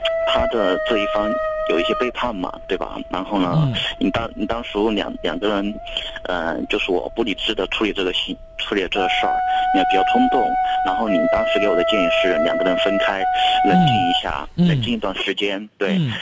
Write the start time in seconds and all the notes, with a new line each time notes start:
0.00 E5
0.54 D#5
2.09 E5
8.94 F#5
11.04 E5
13.16 F#5